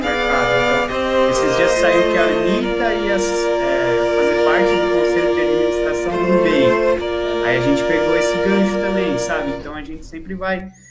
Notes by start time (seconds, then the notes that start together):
0.00 B3 G#4 D5 F5
0.87 C4 G4 C5 D#5
1.32 A#3
1.76 A3 F4
2.61 A#3 A#4 D5
6.10 A3 C5
6.98 A#3 A#4 D5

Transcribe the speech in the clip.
mercado. Então, esses dias saiu que a Anitta ia é, fazer parte do conselho de administração do Nubank. Uhum. Aí a gente pegou esse gancho também, sabe? Então a gente sempre vai,